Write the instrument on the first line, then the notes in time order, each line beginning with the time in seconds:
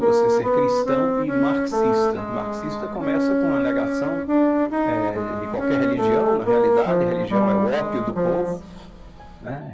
bassoon
0.00 A#3
0.42 B3
0.85 C4
1.26 C#4
1.70 A3
2.15 G#3
2.98 C#4
4.26 D4
4.70 D#4
5.14 G#3
5.56 C#4
5.96 A3
6.45 A#3
6.84 F3
7.29 G3
7.69 G#3
8.14 F3